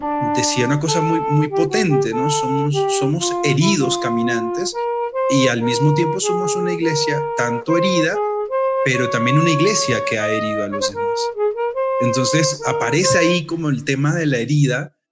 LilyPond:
\new Staff \with { instrumentName = "saxophone" } { \time 4/4 \tempo 4 = 143 d'2 a'4. g'8 | fis'8 g'8 a'4. g'4 f'8~ | f'8 e'8 f'2~ f'16 ais'8.~ | ais'16 c''4 ais'4. gis'4~ gis'16~ |
gis'16 ais'2 c''4 gis'8.~ | gis'16 c''4 cis''2~ cis''8.~ | cis''16 dis''4~ dis''16 cis''16 c''16 ais'4 gis'8 ais'8 | c''2 ais'4 c''4 | }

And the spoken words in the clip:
decía una cosa muy, muy potente, ¿no? Somos, somos heridos caminantes y al mismo tiempo somos una iglesia tanto herida, pero también una iglesia que ha herido a los demás. Entonces aparece ahí como el tema de la herida